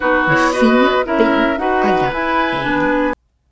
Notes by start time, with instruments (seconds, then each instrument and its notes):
0.00 bassoon B3, clarinet D#4, oboe F#4, flute B4
0.27 clarinet E4, flute C#5
0.52 clarinet F#4, oboe B4, flute D#5
1.04 bassoon C#4, clarinet E4, oboe A#4, flute E5
1.57 bassoon D#4, clarinet F#4, oboe B4, flute F#5
2.11 clarinet E4, bassoon E4, flute G#5
2.61 bassoon B3, clarinet D4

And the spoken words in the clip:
med fire ben og lang hale.